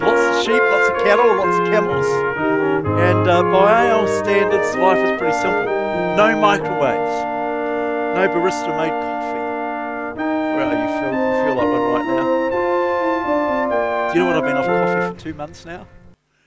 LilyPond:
<<
  \new Staff \with { instrumentName = "trumpet" } { \time 4/4 \tempo 4 = 127 ais'4 f''4 cis''4 c''4 | ais'2 gis'4 cis''4~ | cis''4 c''8 d''8 dis''4 f''4 | g''2 f''2~ |
f''1~ | f''4. g''2 a''8~ | a''8 ais''2 a''4.~ | a''4 g''4. f''4. | }
  \new Staff \with { instrumentName = "horn" } { \time 4/4 f'4 c''4. ais'8 gis'4~ | gis'4 g'4 dis'4 gis'4 | ais'4 gis'4 g'4 ais'4~ | ais'1~ |
ais'1~ | ais'2.~ ais'8 c''8~ | c''8 ais'4 c''2~ c''8 | d''2 c''2 | }
  \new Staff \with { instrumentName = "trombone" } { \time 4/4 cis'4 f'2.~ | f'4 dis'8 cis'8 c'4 f'4 | dis'2. d'4 | dis'2 d'2~ |
d'1~ | d'4. dis'2~ dis'8~ | dis'8 f'4 c'4 f'4.~ | f'2 e'4 a'4 | }
  \new Staff \with { instrumentName = "tuba" } { \time 4/4 ais4 a4 ais4 f4 | cis4 dis4 gis,4 f4 | g4 gis8 ais8 c'4 ais8 gis8 | g8 f8 dis4 ais2~ |
ais1~ | ais4. dis'4 d'4 c'8~ | c'8 d'4 e'4 f'4 e'8 | d'8 c'8 ais4 c'4 f4 | }
>>